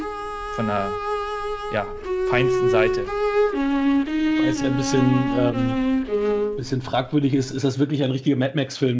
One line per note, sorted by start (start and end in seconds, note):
0.00 2.02 G#4
2.04 3.05 F#4
3.06 3.53 G#4
3.53 4.03 C#4
4.06 4.55 D#4
4.55 5.52 C#4
5.52 6.03 C4
6.07 6.58 G#3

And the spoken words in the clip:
von der ja, feinsten Seite. Wobei es ja ein bisschen, ähm, bisschen fragwürdig ist, ist das wirklich ein richtiger Mad Max-Film?